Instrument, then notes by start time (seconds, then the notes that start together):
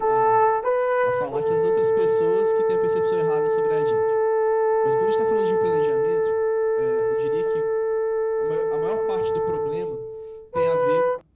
horn
0.00 A4
0.63 B4
1.31 A4
10.52 B4